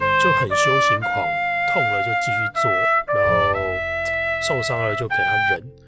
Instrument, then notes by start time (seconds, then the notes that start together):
trumpet
0.00 C5
0.49 D5
1.01 F5
2.54 E5
3.07 D5
3.54 E5
5.09 G5